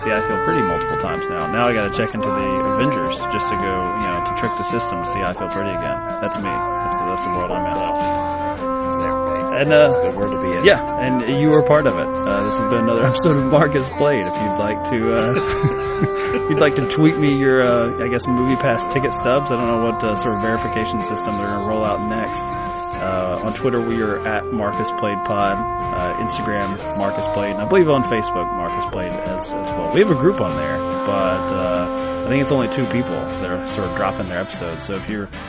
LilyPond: \new Staff \with { instrumentName = "trombone" } { \time 4/4 \tempo 4 = 56 a'4 g'4 c'4 f'4~ | f'4 e'4 f'4 d'4 | c'4 b8 c'8 d'8 b8 c'4~ | c'4 d'4 g'2~ |
g'4 f'2.~ | f'2 g'4 f'4~ | f'4 dis'4 f'4 dis'8 d'8 | c'1 | }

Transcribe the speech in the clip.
see I feel pretty multiple times now. Now I got to check into the Avengers just to go, you know, to trick the system to see I feel pretty again. That's me. That's the, that's the world I'm in. And uh, Good world to be in. yeah, and you were part of it. Uh, this has been another episode of Marcus played. If you'd like to, uh, you'd like to tweet me your, uh, I guess, MoviePass ticket stubs. I don't know what uh, sort of verification system they're going to roll out next. Uh, on Twitter, we are at Marcus Played Pod. Uh, Instagram, Marcus Played, and I believe on Facebook, Marcus Played as as well. We have a group on there, but uh, I think it's only two people that are sort of dropping their episodes. So if you're